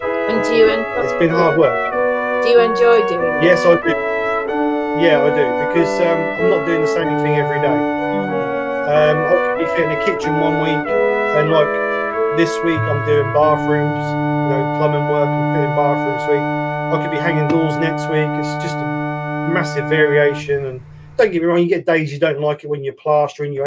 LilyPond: <<
  \new Staff \with { instrumentName = "trumpet" } { \time 4/4 \tempo 4 = 94 e''2 fis''8 e''8 d''4 | cis''4 d''4 e''4 fis''4~ | fis''4 e''2 fis''4~ | fis''2 d''4 e''4 |
fis''4 e''4 d''4 cis''4~ | cis''4 fis''2.~ | fis''1~ | fis''1 | }
  \new Staff \with { instrumentName = "horn" } { \time 4/4 b'4 cis''2 b'4 | ais'4 b'4 a'2 | b'2 a'2~ | a'8 b'8 cis''4 b'4. a'8~ |
a'4 b'2 a'4~ | a'1~ | a'1~ | a'1 | }
  \new Staff \with { instrumentName = "trombone" } { \time 4/4 gis'2 fis'2~ | fis'2 e'4 d'4~ | d'2 cis'4 d'4~ | d'4 cis'4 fis'4 e'4 |
d'4 b4 e'2~ | e'4 d'2.~ | d'1~ | d'1 | }
  \new Staff \with { instrumentName = "tuba" } { \time 4/4 e'8 dis'8 cis'8 b8 ais4 b4 | fis4 b4 cis'4 d'4 | b4 g4 a4 d4 | d'4 ais4 b4 cis'4 |
d'4 gis2 a4 | a,4 d2.~ | d1~ | d1 | }
>>